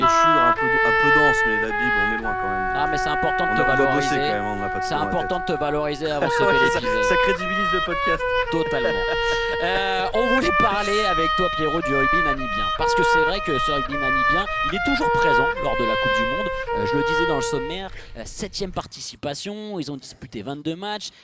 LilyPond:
\new Staff \with { instrumentName = "oboe" } { \time 4/4 \tempo 4 = 108 e'4 a'2 gis'4 | fis'1~ | fis'2.~ fis'16 ais'8.~ | ais'16 b'4 dis''4 cis''8 b'8 ais'8.~ |
ais'2~ ais'16 c''8 d''8 dis''8.~ | dis''4~ dis''16 d''4 dis''8. ais'4 | dis''4 d''4 dis''8 f''8 ais'4 | c''2 ais'2 | }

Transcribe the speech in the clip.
brochure un peu, un peu dense, mais la Bible, on est loin quand même. Ah, mais c'est important de on, te valoriser. quand même, on n'a pas de C'est important de te valoriser avant bel Ouais, ça, épisode. ça crédibilise le podcast. Totalement. Euh, on voulait parler avec toi, Pierrot, du rugby namibien. Parce que c'est vrai que ce rugby namibien, il est toujours présent lors de la Coupe du Monde. Euh, je le disais dans le sommaire, euh, septième participation, ils ont disputé 22 matchs,